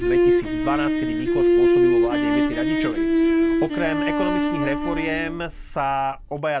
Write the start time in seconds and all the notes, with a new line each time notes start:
0.00 F4
0.44 D#4
1.25 F4
2.10 D4
2.51 D#4
2.95 E4
3.69 D4